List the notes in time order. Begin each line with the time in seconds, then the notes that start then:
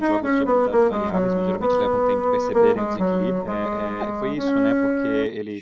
0.00 D#4
0.22 C#4
0.45 B3
0.72 A#3
0.90 G#3
1.12 F#3
1.59 B3
2.53 A#3
2.75 G#3
2.98 F#3
3.46 G#3
4.36 C#4